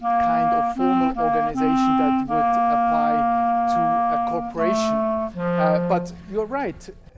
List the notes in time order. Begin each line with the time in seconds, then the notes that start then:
0.00 A#3
0.75 C4
1.14 A#3
1.53 C4
2.26 A#3
4.55 A3
5.33 F3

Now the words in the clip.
kind of formal organization that would apply to a corporation. Uh, but you're right.